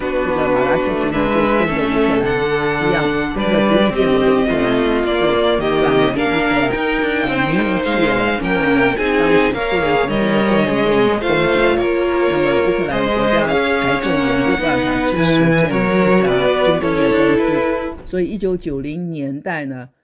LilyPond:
<<
  \new Staff \with { instrumentName = "violin" } { \time 4/4 \tempo 4 = 107 b'2 e''2 | fis''2 d''4 dis''4~ | dis''4 d''4 dis''4 f''4 | g''2 f''4 g''4 |
gis''4 f''4 dis''2 | f''4 cis''2 dis''4 | f''4 fis''2 gis''4 | cis''4 d''4 cis''4 b'4 | }
  \new Staff \with { instrumentName = "violin" } { \time 4/4 fis'2 b'4 a'4~ | a'2 b'4 g'4 | f'2 g'4 ais'4~ | ais'4 c''2 ais'4 |
gis'4 cis''2. | c''4 ais'2 c''4 | cis''2 b'2 | ais'4 b'4 a'2 | }
  \new Staff \with { instrumentName = "viola" } { \time 4/4 d'2. cis'4 | d'2. c'4~ | c'4 ais2 d'4 | dis'2. cis'4 |
dis'4 ais'8 gis'8 ais'4 gis'4 | f'2. gis'4~ | gis'4 cis'4 dis'4 e'4 | fis'2 e'2 | }
  \new Staff \with { instrumentName = "cello" } { \time 4/4 b4. a8 gis4 a4 | d2 g4 c'4 | a4 ais4 dis4 ais4 | dis'8 d'8 c'8 ais8 gis4 ais4 |
c'4 ais4 g4 gis4 | a4 ais2 gis4 | cis'4 ais4 b4 e4 | fis4 b4 cis'8 d'8 e'4 | }
>>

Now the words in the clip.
这个马达西奇呢就跟着乌克兰一样，跟着独立建国的乌克兰就转为一个呃民营企业了。因为呢，当时苏联红军的供应链也崩解了，那么乌克兰国家财政也没有办法支持这样一家军工业公司，所以一九九零年代呢。